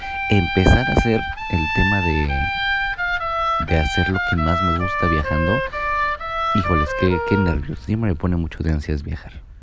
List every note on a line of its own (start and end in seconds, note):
0.00 1.36 G5
1.36 2.28 A5
2.28 2.97 G5
2.97 3.19 F5
3.19 3.65 E5
3.67 4.12 G5
4.13 4.36 F5
4.36 4.79 E5
4.79 5.23 D5
5.23 5.69 C5
5.72 6.17 D5
6.19 6.63 E5
6.63 6.86 D5
6.86 7.09 C5
7.09 7.55 A#4